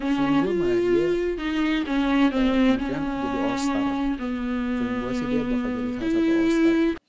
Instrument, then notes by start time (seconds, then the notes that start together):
viola
0.00 C#4
0.46 F4
1.38 D#4
1.86 C#4
2.31 C4
2.78 C#4
4.19 B3
6.01 E4